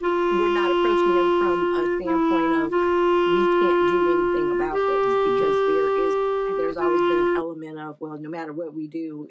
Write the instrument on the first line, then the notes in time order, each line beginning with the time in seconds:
clarinet
0.00 F4
2.03 E4
2.68 F4
4.71 G4
6.78 F4